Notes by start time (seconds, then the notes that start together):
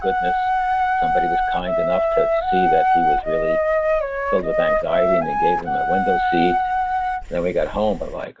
0.00 F#5
1.65 E5
2.41 F#5
3.22 D#5
4.01 C#5
4.42 D#5
4.86 E5
5.21 G#5
5.64 F#5